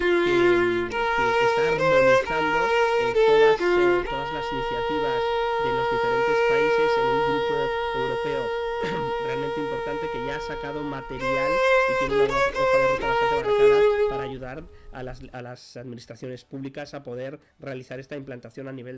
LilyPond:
\new Staff \with { instrumentName = "violin" } { \time 4/4 \tempo 4 = 134 f'2 ais'2 | c''4 ais'2 a'4 | f'4 ais'2.~ | ais'1~ |
ais'1~ | ais'1~ | ais'4 c''2 gis'8 cis''8 | c''4 ais'4 gis'2 | }